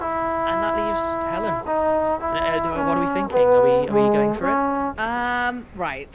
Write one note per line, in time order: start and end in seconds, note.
0.00 1.65 E4
1.66 2.20 D#4
2.20 2.74 E4
2.74 3.29 C#4
3.31 3.86 B3
3.87 4.40 G#3
4.40 4.95 C#4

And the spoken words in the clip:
and that leaves Helen. Uh, do- what are we thinking? Are we are we going for it? Um, right.